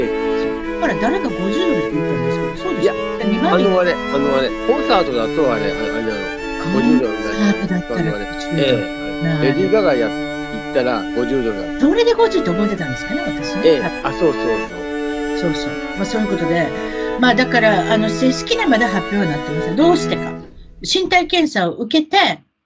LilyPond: <<
  \new Staff \with { instrumentName = "violin" } { \time 4/4 \tempo 4 = 94 a'4 b'4 cis''4 b'4 | cis''4 d''4 e''4 cis''4 | fis''4. g''8 a''4 g''4 | fis''1~ |
fis''2. e''4 | fis''4 gis''4 a''4 fis''4~ | fis''2. e''4~ | e''4 fis''2 e''4 | }
  \new Staff \with { instrumentName = "violin" } { \time 4/4 e'2 a'4 gis'4 | a'2 b'4 a'4~ | a'2. cis''4 | a'1~ |
a'1~ | a'4 b'4 cis''4 a'4~ | a'4 b'4. a'8 gis'4~ | gis'4 cis''4 b'8 a'8 gis'4 | }
  \new Staff \with { instrumentName = "viola" } { \time 4/4 cis'4 e'2.~ | e'4 fis'4 b4 e'4 | d'2 e'2 | d'1~ |
d'2. a4 | d'2 e'4 d'4~ | d'4. e'8 dis'4 e'4~ | e'2 dis'4 b4 | }
  \new Staff \with { instrumentName = "cello" } { \time 4/4 a4 gis4 a4 e4 | a8 gis8 fis4 gis4 a4 | d4 d'4 cis'4 a4 | d'2 d2~ |
d4 d'2 cis'4 | d'4 b4 a4 d'4~ | d'8 cis'8 b4 a8 b8 e4~ | e4 a4 b4 e4 | }
>>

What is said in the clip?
ええ。ほら、誰か50ドルって言ったんですけど、そうですか？2あのあれ、あのあれ、コンサートだとあれ、ああれなの。50ドルになっちゃうのコンサートだったらあれ50ドル。ええ。あれなるレディー・ガガや 行ったら50ドルだった。どれで50って覚えてたんですかね、私ね。ええ。あ、そうそうそそうそう。まあそういうことで。まあだから、あの、正式なまだ発表はなってません。どうしてか。身体検査を受けて、